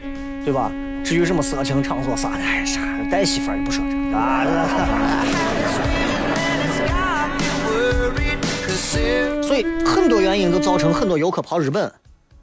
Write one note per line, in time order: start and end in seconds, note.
0.00 8.89 C#4
8.91 9.62 D4
9.62 10.36 E4
10.36 11.10 D4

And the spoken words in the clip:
对吧？至于什么色情场所啥的，哎啥带媳妇儿就不说这啊。所以很多原因都造成很多游客跑日本。